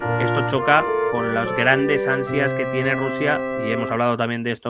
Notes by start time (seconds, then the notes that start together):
0.00 A#2 D4 F4 A#4
0.54 A#3 F4 A#4
0.60 D5
0.85 A3
1.15 G3 G4
1.42 F#3 A4 C5
1.68 G3 G4 B4
2.25 C3 C5 E5
2.83 C4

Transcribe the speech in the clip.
esto choca con las grandes ansias que tiene Rusia, y hemos hablado también de esto